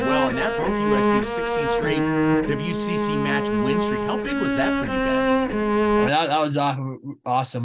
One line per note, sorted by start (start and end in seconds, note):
0.00 0.30 C4
0.31 0.61 A#3
0.66 1.22 G#3
1.22 1.83 A#3
1.83 2.43 D#3
2.45 4.25 G#3
4.25 4.86 C#4
4.86 5.47 C4
5.52 6.09 G#3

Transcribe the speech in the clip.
well, and that broke USD's 16 straight WCC match win streak. How big was that for you guys? I mean, that, that was awesome.